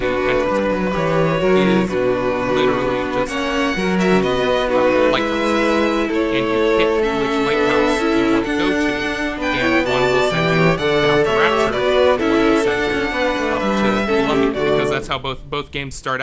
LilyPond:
<<
  \new Staff \with { instrumentName = "violin" } { \time 4/4 \tempo 4 = 128 b'2 cis''2 | b'2. fis''4~ | fis''8 e''8 dis''4 b'4 e''4~ | e''4 cis''2 e''4~ |
e''2 fis''2 | g''4 a''4 g''4 fis''4 | e''4 d''4 e''4 fis''4~ | fis''4 e''2 d''4 | }
  \new Staff \with { instrumentName = "violin" } { \time 4/4 fis'4 b'2 ais'4 | fis'2. cis''4 | ais'4 b'4 fis'4 b'4~ | b'4 a'2.~ |
a'1 | b'8 cis''8 d''4. cis''8 d''4 | cis''4 b'4 a'2 | b'2 a'8 g'8 fis'4 | }
  \new Staff \with { instrumentName = "viola" } { \time 4/4 d'2 g'4 fis'8 e'8 | d'2. cis'4 | fis'2 dis'4 e'4~ | e'2. cis'4 |
d'4 e'4 d'2~ | d'8 e'8 fis'4 g'4 a'4~ | a'8 g'8 fis'4 e'4 d'4~ | d'2 cis'4 a4 | }
  \new Staff \with { instrumentName = "cello" } { \time 4/4 b8 a8 g8 fis8 e4 fis4 | b,2 b4 ais4 | fis4 b4. a8 gis4~ | gis4 a2. |
b4 cis'4 d'2 | b2 e4 d4 | a4 b4 cis'4 d'8 cis'8 | b8 a8 g4 a4 d4 | }
>>